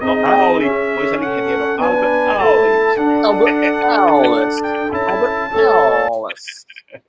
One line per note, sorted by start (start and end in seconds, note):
0.00 0.59 C4
0.00 0.60 D#4
0.00 1.20 G#4
0.00 0.59 D#5
0.59 1.77 C#4
0.59 1.78 C#4
0.59 1.19 E5
1.21 1.81 A4
1.21 1.80 F#5
1.77 2.37 B3
1.77 2.38 D4
1.77 2.38 B4
1.77 2.38 G#5
2.38 2.97 A3
2.38 2.96 E4
2.38 5.50 A4
2.38 2.96 A5
2.96 4.89 D4
2.96 4.90 D4
2.96 4.60 F#5
4.62 4.92 G5
4.91 5.51 C#4
4.91 5.50 E4
4.91 6.08 A5
5.50 6.08 A3
5.50 6.08 A4
5.50 6.08 C#5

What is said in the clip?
No, ¿Ah? Alice, como dice el ingeniero, Albert Alice. Albert Ellis. Albert Ellis.